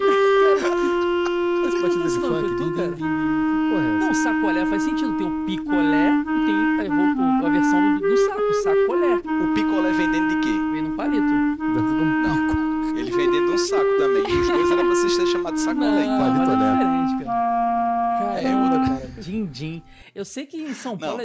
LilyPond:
\new Staff \with { instrumentName = "clarinet" } { \time 4/4 \tempo 4 = 101 g'4 f'2.~ | f'4 dis'2.~ | dis'4. d'4 dis'4 d'8 | c'8 d'4 g'8 gis'8 g'8 f'8 dis'8~ |
dis'2~ dis'8 d'4 dis'8~ | dis'2 f'4 g'4 | f'2 dis'8 d'8 c'4~ | c'4 ais2 c'4 | }